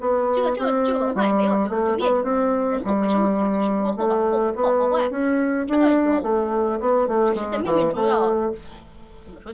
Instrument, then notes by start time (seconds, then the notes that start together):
bassoon
0.00 B3
0.58 C4
1.14 G3
1.69 A3
1.99 B3
2.23 C4
2.84 G3
3.96 A3
4.55 B3
5.10 C#4
5.68 D4
6.23 A3
6.80 B3
7.08 A3
7.34 G#3
7.64 E3
7.95 A3